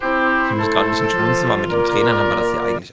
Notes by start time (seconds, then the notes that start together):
0.00 C4 E4 G4 C5
0.57 A3 A4
1.11 F3 F4
1.68 A#3 A#4 D5
2.24 A#2